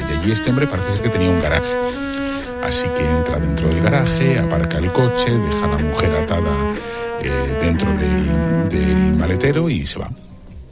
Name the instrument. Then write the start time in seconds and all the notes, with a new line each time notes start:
cello
0.00 E4
0.26 D#4
0.49 C#4
0.76 B3
0.97 A3
1.45 B3
1.93 C#4
2.44 B3
3.37 E3
4.84 B3
5.29 G#3
5.81 A3
6.27 G#3
6.77 A#3
7.27 B3
7.48 A3
7.76 G3
7.99 F#3
8.24 E3
8.71 F#3
9.21 B2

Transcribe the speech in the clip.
Y allí este hombre parece ser que tenía un garaje. Así que entra dentro del garaje, aparca el coche, deja a la mujer atada eh, dentro del, maletero y se va.